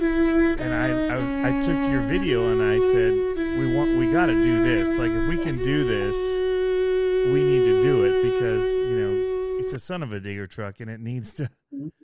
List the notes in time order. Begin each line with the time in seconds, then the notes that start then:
0.00 E4
0.58 D#4
1.17 C#4
2.26 F#4
3.36 E4
5.57 F#4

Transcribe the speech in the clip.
and I I was I took your video and I said we want we got to do this. Like if we can do this, we need to do it because you know it's a son of a digger truck and it needs to